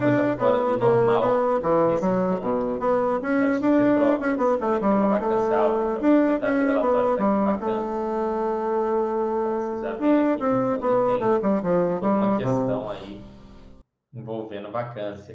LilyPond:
\new Staff \with { instrumentName = "bassoon" } { \time 4/4 \tempo 4 = 150 d'4 b4 ais4 b4 | e4 fis4 b,4 b4 | cis'4 d'4. cis'8 b8 a8 | g4 a2 d'4 |
cis'4 b4 g4 a4~ | a1~ | a4 d'4 c'4 b4 | a8 g8 f4 g4 c4 | }